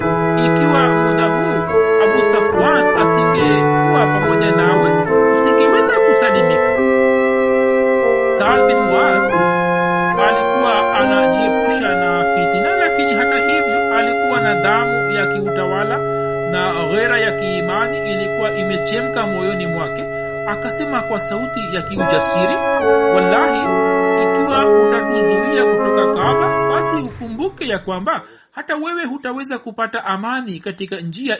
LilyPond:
<<
  \new Staff \with { instrumentName = "trumpet" } { \time 4/4 \tempo 4 = 71 b'2 cis''4 d''8 cis''8 | b'2 a'4 e''4~ | e''2 f''4 gis''4 | g''2 f''2~ |
f''2~ f''16 e''4.~ e''16~ | e''1~ | e''2 gis''4 fis''4 | e''4 dis''2 cis''4 | }
  \new Staff \with { instrumentName = "horn" } { \time 4/4 gis'2 a'2~ | a'4 gis'4 e'4 c''4~ | c''1 | cis''4 c''8 ais'8 gis'2~ |
gis'1~ | gis'1~ | gis'2 cis''2 | a'4 gis'2. | }
  \new Staff \with { instrumentName = "trombone" } { \time 4/4 e'2. d'8 e'8 | fis'4 e'8 d'8 c'4 a'4 | g'2 c'4 f'4~ | f'4 dis'4 cis'2~ |
cis'1~ | cis'1~ | cis'2 e'4 cis'4~ | cis'2~ cis'8 c'8 e'4 | }
  \new Staff \with { instrumentName = "tuba" } { \time 4/4 e2 a8 gis8 fis8 e8 | d4 e4 a4. b8 | c'4. ais8 gis8 g8 f4 | ais4 c'4 cis'2~ |
cis'4 cis2.~ | cis1~ | cis2 cis'4 a4 | fis4 gis2 cis4 | }
>>